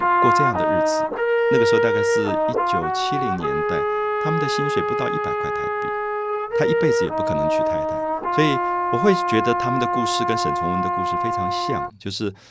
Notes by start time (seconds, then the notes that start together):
0.00 F4
0.54 D#4
1.17 A#4
2.26 D#4
2.56 F4
2.82 F#4
3.42 G#4
6.51 A#4
7.08 D#4
8.24 F4